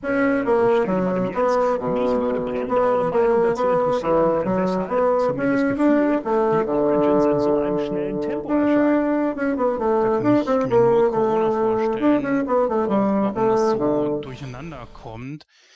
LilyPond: \new Staff \with { instrumentName = "bassoon" } { \time 4/4 \tempo 4 = 135 cis'4 ais4 fis4 b4 | b,2 b4 ais4 | b4 e4 fis4 b4 | cis'4 d'4 a4 d4~ |
d2. d'4~ | d'4 cis'8 b8 a4 d'8 c'8 | ais4 a2 d'8 cis'8 | b8 a8 g4 a4 d4 | }